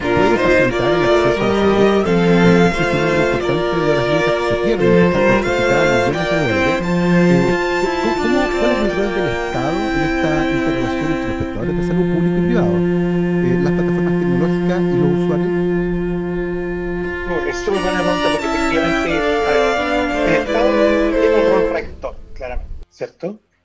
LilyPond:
<<
  \new Staff \with { instrumentName = "violin" } { \time 4/4 \tempo 4 = 88 ais'8 c''8 d''4 dis''4 f''4~ | f''4 d''2 c''4 | f''4 g''4 a''2~ | a''4 g''2.~ |
g''4 a''2.~ | a''1~ | a''2 ais''4 a''8 g''8 | f''2 d''4 c''4 | }
  \new Staff \with { instrumentName = "violin" } { \time 4/4 f'4 ais'2 a'4 | c''4 ais'2 a'8 ais'8 | c''4 d''8 c''2~ c''8 | d''2 c''2~ |
c''1~ | c''1~ | c''2 d''4 e''4 | d''4. c''8 b'4 a'4 | }
  \new Staff \with { instrumentName = "viola" } { \time 4/4 d'8 dis'8 f'4 g'4 c'4 | f'1~ | f'4. e'8 f'2~ | f'2 e'2~ |
e'4 f'2.~ | f'1~ | f'2. e'4 | a'4 d'4 e'2 | }
  \new Staff \with { instrumentName = "cello" } { \time 4/4 ais,4 ais8 a8 g4 f4 | a4 ais2 f8 g8 | a4 ais8 c'8 f4 f'8 e'8 | d'8 c'8 ais4 c'2~ |
c'4 f2.~ | f1~ | f4 f'4 d'4 cis'4 | d'8 c'8 b8 a8 gis4 a4 | }
>>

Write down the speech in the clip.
puede facilitar el acceso a la salud, eh, existe un número importante de horas médicas que se pierden y que están cuantificadas en millones de dólares. Eh, ¿cómo, cuál es el rol del Estado en esta interrelación entre los prestadores de salud público y privado? Eh, ¿Las plataformas tecnológicas y los usuarios? es súper buena pregunta porque efectivamente, a ver, el Estado tiene un rol rector, claramente, ¿cierto?